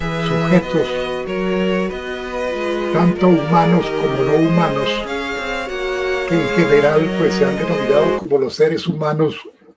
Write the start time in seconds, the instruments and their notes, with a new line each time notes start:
0.00 cello E3, viola G#4, violin B4 E5
0.61 cello B3, viola F#4, violin D#5
1.26 cello F#3, violin A#4 C#5
1.88 cello B3, violin B4 D#5
2.49 cello G#3, viola F4
3.14 cello A#3, violin A#4 D5
3.32 viola G4
3.49 viola G#4
3.79 cello D#3, viola G4, violin D#5
4.41 cello G#3, viola G#4, violin C5
5.04 cello C#4, violin C#5 F5
5.37 cello C4
5.66 cello A#3, viola F#4, violin F#5
6.28 cello G#3, viola G#4, violin F5
6.94 cello F#3, viola A#4, violin D#5
7.57 cello G#3, viola G#4, violin C5
7.89 viola F#4